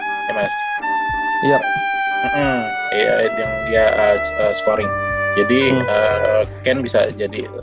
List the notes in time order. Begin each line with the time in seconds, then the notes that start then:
0.00 G#5
0.81 A5
1.61 G5
2.41 F#5
3.23 E5
4.81 D5
5.60 B4